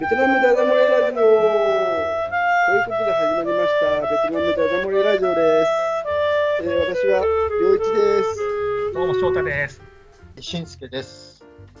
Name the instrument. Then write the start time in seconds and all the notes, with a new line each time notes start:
clarinet
0.00 G5
0.54 D5
1.14 E5
2.30 F5
2.88 E5
3.44 D5
4.00 E5
4.33 D5
4.56 C#5
4.91 D5
5.21 E5
6.04 D5
6.65 C#5
6.93 B4
7.20 A4
7.49 G#4
7.78 A4
8.35 G#4
8.91 F#4